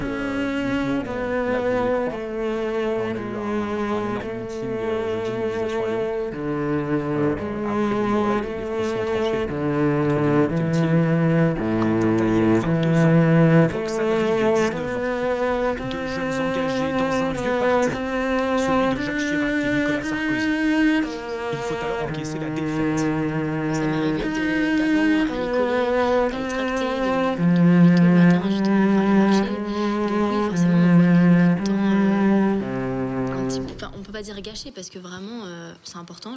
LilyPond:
\new Staff \with { instrumentName = "cello" } { \time 4/4 \tempo 4 = 57 cis'4 b4 a4 gis4 | a2 d4 gis4 | a4 d4 e4 a,4 | e4 a4 b4 c'4~ |
c'8 b8 c'4 d'4 dis'4 | ais4 dis2 dis'4 | b4 c'4 f4 g4 | gis4 f4 g4 c4 | }